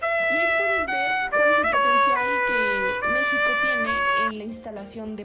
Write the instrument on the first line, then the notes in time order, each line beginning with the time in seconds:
trumpet
0.01 E5
0.87 F#5
1.31 D5
1.63 E5
1.72 C#5
2.15 B4
3.01 D5
3.86 C#5